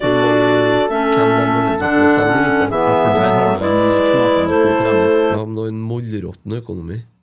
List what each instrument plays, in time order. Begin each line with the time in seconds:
0.00 bassoon D4, clarinet F#4 D5, horn A4
0.89 bassoon A3, clarinet C#4 E5
1.79 bassoon D3, clarinet D4 F#5
2.26 clarinet C#4
2.69 bassoon E3, clarinet B3 E5, horn G#4
3.13 bassoon F#3, horn A4
3.58 bassoon G#3, clarinet E4 D5, horn B4
4.46 bassoon A3, horn A4, clarinet C5